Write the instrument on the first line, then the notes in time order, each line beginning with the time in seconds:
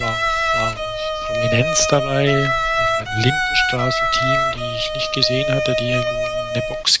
violin
0.00 E5
0.76 D#5
2.26 E5
3.05 F#5
3.78 E5
4.57 D#5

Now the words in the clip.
war auch, war auch Prominenz dabei, ein Lindenstraßenteam, die ich nicht gesehen hatte, die irgendwo eine Box